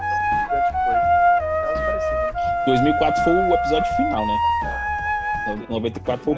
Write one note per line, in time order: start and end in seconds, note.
0.00 0.46 G#5
0.47 0.70 F5
0.71 0.94 F#5
0.94 1.39 F5
1.39 2.31 D#5
2.33 4.17 F5
4.17 4.62 A#5
4.62 5.54 G#5